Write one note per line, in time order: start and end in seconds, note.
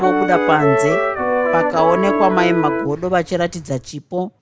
0.00 0.58 D4
0.00 0.29 F#4
0.00 0.30 A4
0.00 0.58 F#5
0.30 0.59 G#4
0.30 0.58 B4
0.58 1.16 A3
0.58 0.88 A4
0.58 1.16 C#5
0.58 1.15 E5
0.89 1.18 G4
1.15 1.74 B3
1.15 1.44 F#4
1.15 1.73 B4
1.15 1.72 D5
1.44 1.58 E4
1.58 1.73 D4
1.73 2.03 C#4
1.73 2.89 E4
1.73 2.88 A4
1.73 2.30 C#5
2.05 2.33 D4
2.30 2.91 E4
2.30 2.87 B4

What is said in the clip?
vobuda panze pakaonekwa mai magodo vachiratidza chipo